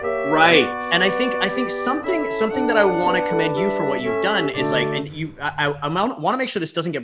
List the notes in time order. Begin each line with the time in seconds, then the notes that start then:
0.00 A#3 G4 C#5 E5
0.50 B3 F#4 B4 D5
1.50 G4
2.02 C#4 E4 A4 E5
2.50 D4 F#5
2.76 C#4
3.02 B3 B4
3.29 A3
3.53 G3 E5
4.02 A3 C#4 A4
4.31 G4
4.53 D3 A3 F#4 D5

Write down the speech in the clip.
Right. right. And I think I think something something that I want to commend you for what you've done is like, and you I, I want to make sure this doesn't get